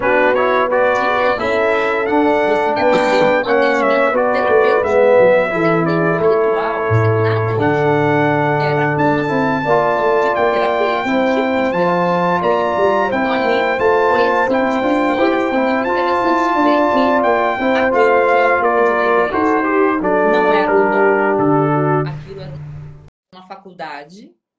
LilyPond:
<<
  \new Staff \with { instrumentName = "trumpet" } { \time 4/4 \tempo 4 = 87 b'8 cis''8 d''4 e''4 fis''4 | g''4 fis''8 e''8 d''4 e''4~ | e''8 d''8 cis''2 fis''4~ | fis''4 a''2 g''4~ |
g''4 a''4 ais''4 g''4 | a''4 g''2 a''4~ | a''4 g''4 f''4 d''4 | c''4 d''4 ais'4 a'4 | }
  \new Staff \with { instrumentName = "horn" } { \time 4/4 fis'4 b'4 a'2 | b'4 cis''4 b'2 | a'8 gis'8 a'2.~ | a'2 d''2 |
c''2 d''4 c''4~ | c''1 | d''4. c''4. ais'4 | a'8 g'8 a'4 g'4. fis'8 | }
  \new Staff \with { instrumentName = "trombone" } { \time 4/4 d'8 e'8 fis'4 e'4 d'4~ | d'4 cis'4 fis'4 b4 | e'2. d'4~ | d'4. e'8 f'2 |
e'4 f'2 e'4 | f'4 e'8 f'8 g'8 e'8 f'4~ | f'4. e'8 f'2 | fis'8 g'8 d'2. | }
  \new Staff \with { instrumentName = "tuba" } { \time 4/4 b2 cis'4 d'4 | b4 ais4 b8 a8 gis8 fis8 | e4 a4 a,4 d4~ | d4 d'8 c'8 ais8 a8 ais4 |
c'4 f4 ais8 g8 c'8 ais8 | a8 ais8 c'8 d'8 e'8 c'8 f'8 e'8 | d'8 c'8 ais8 c'8 a4 ais4 | dis'4 fis4 g4 d4 | }
>>